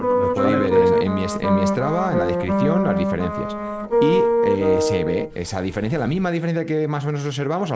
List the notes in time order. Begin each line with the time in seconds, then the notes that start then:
0.00 B3
0.35 C4
0.68 A#3
1.04 G#3
1.41 G3
1.77 G#3
2.10 F3
2.46 G3
3.17 G#3
3.89 A#3
4.58 D#3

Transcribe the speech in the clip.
los números. Lo podéis ver en mi, en mi Strava, en la descripción, las diferencias. Y eh, se ve esa diferencia, la misma diferencia que más o menos observamos, a